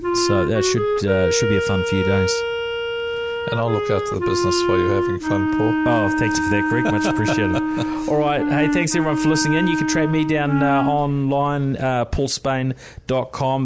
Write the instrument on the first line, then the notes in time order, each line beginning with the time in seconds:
clarinet
0.00 F4
0.51 F#4
0.74 G#4
1.05 A#4
3.64 G#4
4.18 F4
5.19 D#4
8.34 D4
8.87 D#4
10.43 C#4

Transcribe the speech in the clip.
So that should uh, should be a fun few days. And I'll look after the business while you're having fun, Paul. Oh, thank you for that, Greg. Much appreciated. All right. Hey, thanks everyone for listening in. You can track me down uh, online, uh, paulspain.com.